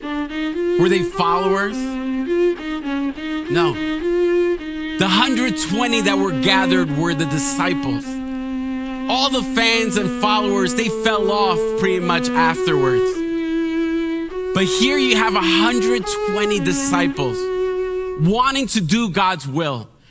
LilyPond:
\new Staff \with { instrumentName = "viola" } { \time 4/4 \tempo 4 = 105 d'8 dis'8 f'4 g'4 c'4 | f'8 dis'8 cis'8 dis'8 f'8 dis'8 f'4 | dis'2 cis'4 c'4 | cis'2 c'2~ |
c'4 b2 a4~ | a4 b4 fis'4 e'4~ | e'4 fis'2 e'8 fis'8 | gis'4 cis'4 fis'2 | }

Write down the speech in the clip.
Were they followers? No. The 120 that were gathered were the disciples. All the fans and followers, they fell off pretty much afterwards. But here you have 120 disciples wanting to do God's will,